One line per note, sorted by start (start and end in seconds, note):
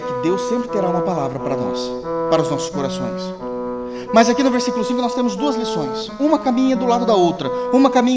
0.00 0.66 B3
0.66 1.34 E3
1.36 2.02 B2
2.02 2.69 E3
2.72 3.37 F#3
3.37 4.04 B2
4.06 5.36 B3
5.36 6.03 A3
6.07 6.72 G#3
6.72 7.40 F#3
7.41 8.08 B3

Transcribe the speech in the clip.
que Deus sempre terá uma palavra para nós, para os nossos corações. Mas aqui no versículo 5 nós temos duas lições. Uma caminha do lado da outra, uma caminha